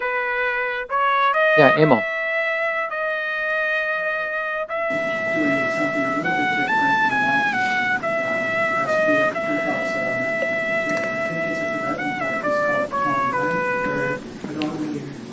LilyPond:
\new Staff \with { instrumentName = "trumpet" } { \time 4/4 \tempo 4 = 135 b'2 cis''4 dis''4 | e''2~ e''8 dis''4.~ | dis''2~ dis''8 e''4.~ | e''2 fis''4 a''4 |
gis''4 fis''4 e''2 | dis''4 e''2.~ | e''2. fis''8 e''8 | d''4 cis''4 b'2 | }